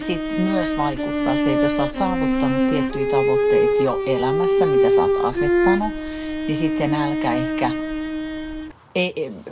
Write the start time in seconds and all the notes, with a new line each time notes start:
0.00 D#4
0.97 D4
1.94 C4
2.90 G#4
3.88 G4
5.34 F4
5.80 D#4